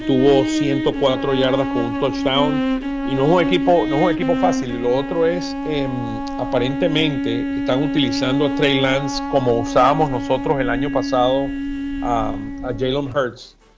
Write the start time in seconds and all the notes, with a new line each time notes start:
0.00 D#4
0.92 C#4
2.32 C4
2.82 C#4
3.74 D#4
4.18 C4
4.67 C#4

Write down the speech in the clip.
tuvo 104 yardas con un touchdown. Y no es un equipo, no es un equipo fácil. Y lo otro es, aparentemente, están utilizando a Trey Lance como usábamos nosotros el año pasado a, a Jalen Hurts